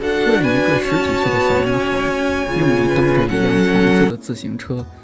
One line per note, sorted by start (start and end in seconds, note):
0.00 0.84 D4
0.00 2.47 F#4
0.00 0.41 A4
0.00 0.43 F#5
0.42 0.82 B4
0.42 0.82 G#5
0.82 1.22 C#4
0.82 2.87 C#5
0.82 1.65 A5
1.22 1.63 B3
1.64 2.46 C#4
1.64 3.28 G#5
2.46 3.28 C#3
2.46 3.28 F4
2.87 3.28 B4
3.28 4.10 F#3
3.28 4.10 C#4
3.28 4.10 A4
3.28 4.10 F#5